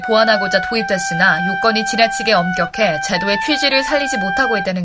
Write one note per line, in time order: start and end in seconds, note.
0.00 0.77 F#5
0.77 2.30 G5
2.30 2.69 F#5
2.72 3.11 G5
3.12 3.50 A5
3.50 3.69 G5
3.70 3.90 A5
3.90 4.66 G5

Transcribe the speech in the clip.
보완하고자 도입됐으나 요건이 지나치게 엄격해 제도의 취지를 살리지 못하고 있다는